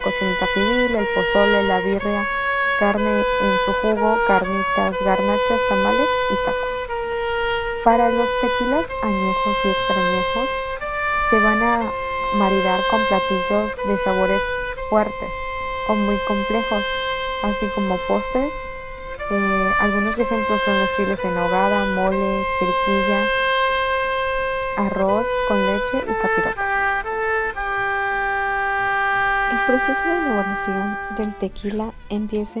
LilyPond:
\new Staff \with { instrumentName = "oboe" } { \time 4/4 \tempo 4 = 61 b'4 ais'4 cis''4 b'4 | ais'8 cis''8 b'2 ais'4 | b'4 c''2 d''4 | c''2 b'4 c''4~ |
c''2.~ c''8 d''8~ | d''8 c''4 b'4 c''4.~ | c''4. b'4 a'8 g'8 a'8 | g'1 | }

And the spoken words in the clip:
cochinita pibil, el pozole, la birria, carne en su jugo, carnitas, garnachas, tamales y tacos. Para los tequilas añejos y extrañejos se van a maridar con platillos de sabores fuertes o muy complejos, así como postres. Eh, algunos ejemplos son los chiles en ahogada, mole, jeriquilla, arroz con leche y capirota. El proceso de elaboración del tequila empieza